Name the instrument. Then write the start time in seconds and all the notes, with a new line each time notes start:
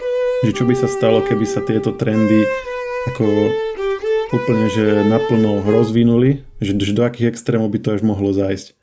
violin
0.00 B4
0.51 G4
2.12 C5
2.65 B4
3.21 A4
3.77 G4
4.01 A4
4.29 B4
4.83 A4
5.65 G#4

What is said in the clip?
že čo by sa stalo, keby sa tieto trendy ako úplne, že naplno rozvinuli, že, že do akých extrémov by to až mohlo zájsť.